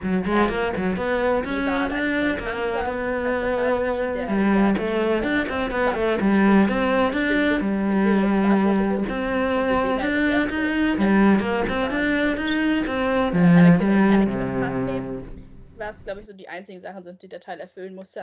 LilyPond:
\new Staff \with { instrumentName = "cello" } { \time 4/4 \tempo 4 = 126 fis8 gis8 ais8 fis8 b4 cis'4 | d'4 ais4 b2~ | b4 g4 a4 d'8 c'8 | b8 a8 g4 c'4 d'4 |
g2. c'4~ | c'4 d'4 dis'4 g4 | ais8 c'8 d'4 dis'4 c'4 | f4 g4 c2 | }